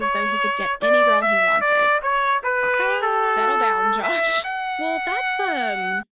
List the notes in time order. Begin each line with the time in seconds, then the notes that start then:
0.00 C#5
0.81 D5
1.21 E5
1.60 D5
2.02 C#5
2.43 B4
3.01 A4
4.02 E5
4.43 F#5